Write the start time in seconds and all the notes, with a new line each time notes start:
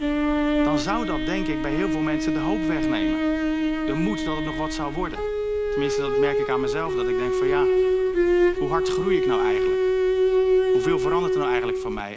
0.00 D4
0.84 D#4
5.14 G#4
6.86 F#4
8.14 F4
8.54 F#4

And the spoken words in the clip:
Dan zou dat denk ik bij heel veel mensen de hoop wegnemen. De moed dat het nog wat zou worden. Tenminste, dat merk ik aan mezelf, dat ik denk van ja, hoe hard groei ik nou eigenlijk? Hoeveel verandert er nou eigenlijk van mij?